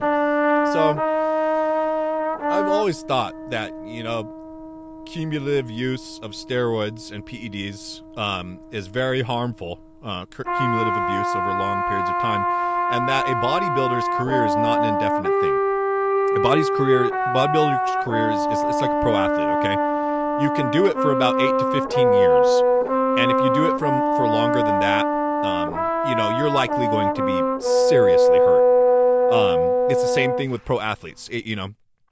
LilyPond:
\new Staff \with { instrumentName = "trombone" } { \time 4/4 \tempo 4 = 63 d'4 dis'4. d'8 dis'4~ | dis'1~ | dis'2. f'4~ | f'2. d'4 |
g'2 fis'4 d'4~ | d'2 c'4 b4 | c'4 d'2 e'4 | d'8 c'8 b2. | }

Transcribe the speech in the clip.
So, I've always thought that, you know, cumulative use of steroids and PEDs um, is very harmful uh, cumulative abuse over long periods of time, and that a bodybuilder's career is not an indefinite thing. A body's career, bodybuilder's career is, is it's like a pro athlete. Okay, you can do it for about eight to fifteen years, and if you do it from for longer than that, um, you know you're likely going to be seriously hurt. Um, it's the same thing with pro athletes. It, you know,